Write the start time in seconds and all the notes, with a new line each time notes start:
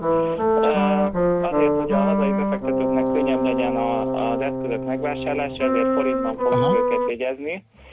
0.00 E3
0.36 A3
0.73 G3
1.13 F3
1.50 D3
1.89 G3
2.60 C3
5.58 C4
6.37 B3